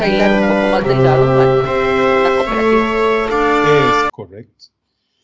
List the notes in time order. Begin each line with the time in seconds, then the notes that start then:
0.00 G3 D4 B4 G5
0.41 F5
0.81 C3 C4 G4 E5
1.64 C4 G4 C5
2.46 A3 A4 C#5
3.29 D4 D5 F5